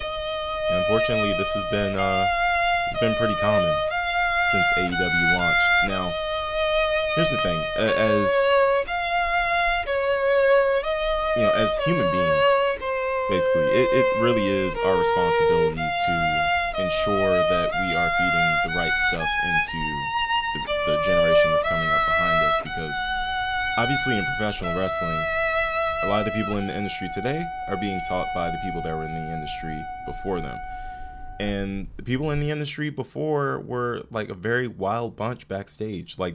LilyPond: \new Staff \with { instrumentName = "violin" } { \time 4/4 \tempo 4 = 61 dis''2 f''4 dis''4 | f''4 fis''8 f''8 dis''2 | cis''4 f''4 cis''4 dis''4 | cis''4 c''2 ais'4 |
f''4 dis''4 f''4 fis''8 gis''8 | ais''4 d''4 e''4 fis''4~ | fis''4 e''2 fis''4~ | fis''1 | }